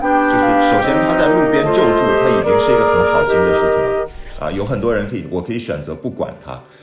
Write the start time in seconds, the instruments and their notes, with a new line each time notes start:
0.00 bassoon B3, clarinet D4, oboe G4, flute G5
0.41 flute F5
0.81 bassoon C4, clarinet D#4, flute D#5
1.23 bassoon A#3
1.62 bassoon A3, clarinet F4, oboe C5
2.05 clarinet G4
2.42 bassoon A#3, clarinet G#4, oboe A#4, flute D5
3.26 bassoon D#3, clarinet G4, flute D#5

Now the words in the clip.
就是首先他在路边救助，他已经是一个很好心的事情了啊。有很多人可以，我可以选择不管他，